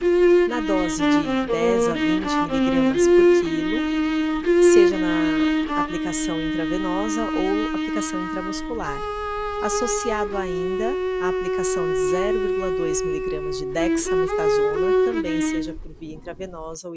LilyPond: \new Staff \with { instrumentName = "viola" } { \time 4/4 \tempo 4 = 122 f'4 dis'4 d'8 c'8 ais4 | dis'8 d'8 c'4 f'4 dis'4~ | dis'4 f'4 dis'4. d'8 | dis'1~ |
dis'2 gis'2~ | gis'4 fis'2.~ | fis'1 | e'8 fis'8 gis'4 fis'8. e'16 dis'4 | }